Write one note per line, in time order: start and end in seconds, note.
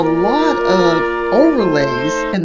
0.00 1.58 A#3
0.00 1.97 F4
0.00 1.57 A#4
0.00 1.59 D5
1.57 2.34 A3
1.57 2.34 C5
1.97 2.34 D#4